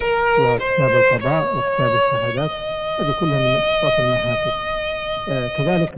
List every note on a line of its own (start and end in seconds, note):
0.00 0.57 A#4
0.59 1.18 C5
1.20 2.37 C#5
2.37 5.90 D#5